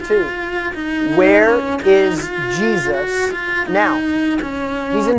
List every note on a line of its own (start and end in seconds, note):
0.00 0.73 F4
0.74 1.43 D#4
1.43 1.80 C#4
1.82 2.19 D#4
2.21 2.94 F4
2.94 3.30 F#4
3.31 3.66 F4
3.66 4.39 D#4
4.41 5.13 C#4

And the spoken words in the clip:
too. Where is Jesus now? He's in